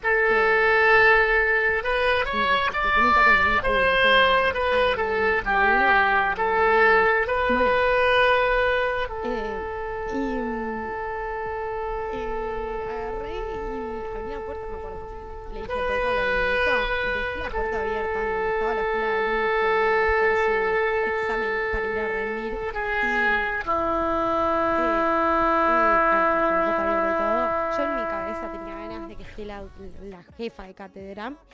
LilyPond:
\new Staff \with { instrumentName = "oboe" } { \time 4/4 \tempo 4 = 66 a'2 b'8 cis''8 d''4 | c''4 b'8 a'8 g'4 a'4 | b'2 a'2~ | a'1~ |
a'4~ a'16 b'2 a'8.~ | a'1~ | a'4 gis'4 e'2~ | e'1 | }